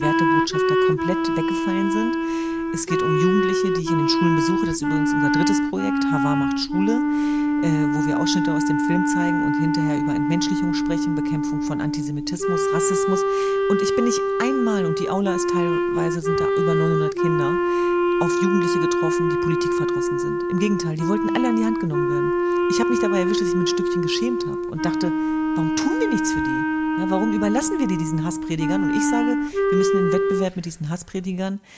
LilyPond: \new Staff \with { instrumentName = "clarinet" } { \time 4/4 \tempo 4 = 63 e'8 fis'8 e'2 fis'4 | e'4 d'4 cis'4 d'4~ | d'1~ | d'4 g'2. |
f'4 g'4 f'2~ | f'2 e'4 f'4~ | f'2 dis'2~ | dis'2 d'4 g'4 | }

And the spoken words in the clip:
Wertebotschafter komplett weggefallen sind. Es geht um Jugendliche, die ich in den Schulen besuche. Das ist übrigens unser drittes Projekt, Havar macht Schule, äh, wo wir Ausschnitte aus dem Film zeigen und hinterher über Entmenschlichung sprechen, Bekämpfung von Antisemitismus, Rassismus. Und ich bin nicht einmal, und die Aula ist teilweise, sind da über 900 Kinder, auf Jugendliche getroffen, die Politik verdrossen sind. Im Gegenteil, die wollten alle an die Hand genommen werden. Ich habe mich dabei erwischt, dass ich mich ein Stückchen geschämt habe und dachte, warum tun wir nichts für die? Ja, warum überlassen wir die diesen Hasspredigern? Und ich sage, wir müssen den Wettbewerb mit diesen Hasspredigern